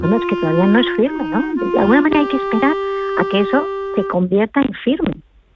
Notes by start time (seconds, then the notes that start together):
0.00 F4
1.03 D#4
1.55 F4
2.07 G4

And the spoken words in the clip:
Bueno, es que todavía no es firme, ¿no? De alguna manera hay que esperar a que eso se convierta en firme.